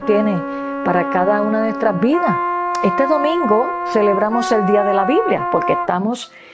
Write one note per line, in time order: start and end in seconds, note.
0.00 2.12 C#4
2.12 4.26 F4
4.31 5.37 F#4
5.37 5.88 F4